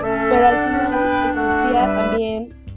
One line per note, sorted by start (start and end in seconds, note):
0.00 0.43 A3
0.00 0.44 C#4
0.00 0.88 A4
0.00 0.45 E5
0.48 2.18 D4
0.48 0.70 D4
0.48 0.91 F#5
0.71 0.91 C#4
0.90 1.33 B3
0.90 1.33 B4
0.90 1.33 G5
1.33 1.76 A3
1.33 1.77 F#4
1.33 1.75 F#5
1.75 2.18 G3
1.75 2.18 B4
1.75 2.18 E5